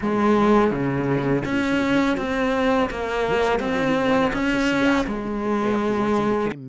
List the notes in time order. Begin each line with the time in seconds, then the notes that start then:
0.01 G#3
0.71 C#3
1.45 C#4
2.17 C4
2.90 A#3
3.59 C4
4.33 C#4
5.06 G#3